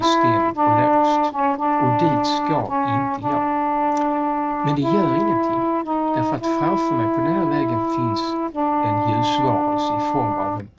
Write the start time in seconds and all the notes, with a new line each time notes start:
0.00 E4
0.54 D4
1.31 C#4
1.56 D4
2.66 C#4
3.19 D4
4.79 E4
5.83 D#4
6.37 E4
8.51 D4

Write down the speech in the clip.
stängd och låst. Och dit ska inte jag. Men det gör ingenting. Därför att framför mig på den här vägen finns en ljusvarelse i form av en